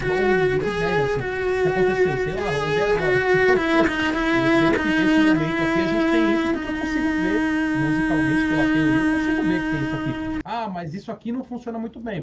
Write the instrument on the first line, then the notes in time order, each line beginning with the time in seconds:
cello
0.01 F#4
0.60 G#4
1.19 F#4
2.38 G#4
2.98 F#4
3.56 E4
3.87 D#4
4.13 E4
4.76 D#4
5.35 E4
6.54 D#4